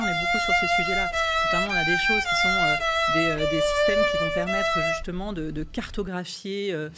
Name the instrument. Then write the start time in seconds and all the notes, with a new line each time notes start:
violin
0.00 F5
1.12 E5
1.69 G5
2.25 F5
2.80 E5
3.38 D5
4.46 E5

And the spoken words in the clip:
On est beaucoup sur ces sujets-là. Notamment, on a des choses qui sont des, des, systèmes qui vont permettre justement de, cartographier